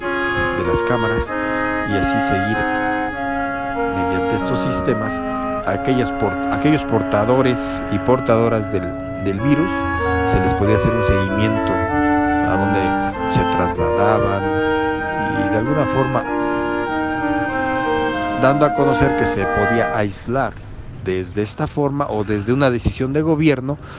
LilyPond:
<<
  \new Staff \with { instrumentName = "flute" } { \time 4/4 \tempo 4 = 96 cis''2 dis''4 f''4 | fis''4 f''2 dis''4~ | dis''4 f''2 e''4~ | e''2. gis''4 |
fis''4 d''4 e''4 fis''4 | g''4 a''4 d''4 g''4~ | g''4 gis''2 g''4~ | g''4 f''2 dis''4 | }
  \new Staff \with { instrumentName = "oboe" } { \time 4/4 gis'4 ais'4 gis'2~ | gis'2 ais'2 | gis'1~ | gis'2. cis''4~ |
cis''4 b'4. a'4. | ais'4 c''4 ais'2~ | ais'4 c''4 ais'2 | c''2 ais'8 gis'8 g'4 | }
  \new Staff \with { instrumentName = "clarinet" } { \time 4/4 f'2 dis'4 cis'4 | dis'4 cis'2. | c'4 cis'2.~ | cis'2. e'4 |
cis'4 fis'4 e'4 d'4~ | d'4 c'4 f'4 dis'4~ | dis'2 f'4 dis'4~ | dis'2 d'4 ais4 | }
  \new Staff \with { instrumentName = "bassoon" } { \time 4/4 cis'8 c'8 ais4 c'4 cis'4 | c'4 cis'4 ais4 fis4 | gis4 cis2.~ | cis2. cis'4 |
ais4 b4 cis'4 d'4 | g4 a4 ais4 dis4 | dis'8 d'8 c'4 d'4 dis'8 d'8 | c'8 ais8 gis4 ais4 dis4 | }
>>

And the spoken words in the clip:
de las cámaras y así seguir mediante estos sistemas aquellas aquellos portadores y portadoras del, del, virus, se les podía hacer un seguimiento a donde se trasladaban y de alguna forma dando a conocer que se podía aislar desde esta forma o desde una decisión de gobierno